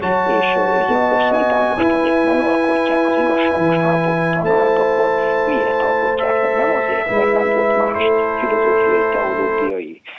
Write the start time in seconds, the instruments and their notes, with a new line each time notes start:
0.00 tuba F#3, trombone F#4, horn C#5, trumpet A5
0.87 tuba B3, horn D#5
1.33 trumpet G#5
1.77 tuba E4, trombone E4, horn B4
3.57 tuba E3
4.41 tuba A3, horn C5, trumpet A5
6.17 trombone A4, trumpet E5
7.06 tuba G#3, trombone E4, horn B4
7.94 tuba A3, horn A4, trumpet C5